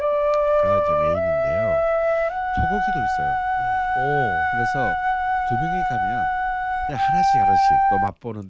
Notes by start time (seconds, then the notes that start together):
0.00 D5
1.14 E5
2.29 F#5
6.92 G5